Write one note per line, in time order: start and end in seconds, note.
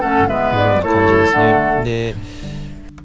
0.00 0.27 A3
0.00 0.28 C#4
0.00 0.27 A4
0.00 0.27 F#5
0.27 0.80 G#3
0.27 0.83 B3
0.27 0.82 B4
0.27 0.54 E5
0.56 0.81 D5
0.81 1.32 A3
0.81 1.33 E4
0.81 1.89 A4
0.81 1.30 C#5
1.30 1.85 D3
1.30 1.86 A3
1.30 1.83 F#5